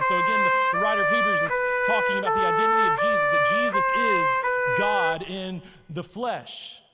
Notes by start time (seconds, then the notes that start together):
0.00 C5
0.73 D5
1.49 B4
2.25 A4
2.97 D5
3.72 C5
4.43 B4